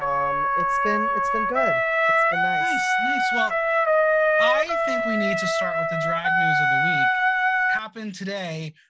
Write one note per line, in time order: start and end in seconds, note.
0.00 1.54 C#5
1.54 2.32 E5
2.32 3.49 F#5
3.50 3.86 E5
3.86 4.64 D#5
4.68 6.23 E5
6.23 7.79 F#5